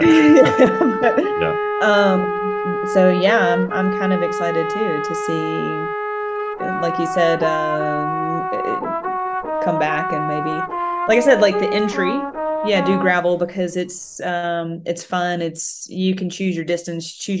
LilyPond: \new Staff \with { instrumentName = "trombone" } { \time 4/4 \tempo 4 = 146 a'2. gis'4~ | gis'1 | ais'4 gis'2.~ | gis'1 |
fis'2 f'4 fis'4~ | fis'4. e'8 fis'4 dis'4 | fis'2 f'4 dis'4 | gis'4 cis'4 dis'4 cis'4 | }